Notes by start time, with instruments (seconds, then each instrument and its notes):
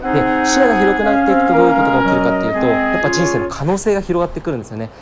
0.00 bassoon C4, clarinet D#4, oboe G#4, flute F#5
1.01 bassoon C#4, clarinet C#4, flute F5
1.27 bassoon C4
1.51 bassoon A#3, oboe A#4
1.76 bassoon G#3
2.03 bassoon F#3, flute D#5
2.51 bassoon G#3, clarinet C4, oboe G#4
3.01 bassoon C#3, clarinet F4, flute C#5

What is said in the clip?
で視野が広くなっていくとどういうことが起きるかっていうとやっぱ人生の可能性が広がってくるんですよね。